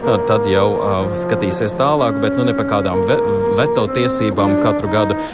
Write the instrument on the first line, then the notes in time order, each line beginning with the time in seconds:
bassoon
0.00 A#3
0.99 F3
1.95 C#4
2.92 A#3
3.85 C4
4.35 D4
4.83 D#4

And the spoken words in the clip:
tad jau skatīsies tālāk, bet nu, ne par kādām ve veto tiesībām katru gadu